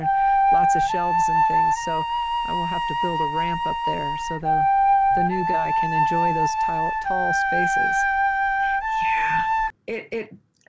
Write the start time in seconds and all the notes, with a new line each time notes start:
0.00 G5
0.87 A5
1.74 A#5
4.42 G5
5.29 A5
7.04 G5
8.80 A5